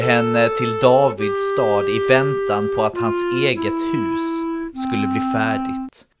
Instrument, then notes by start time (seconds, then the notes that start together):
clarinet
0.00 A4
1.17 G4
2.93 F4
3.52 E4
4.73 C4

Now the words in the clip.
henne till Davids stad i väntan på att hans eget hus skulle bli färdigt,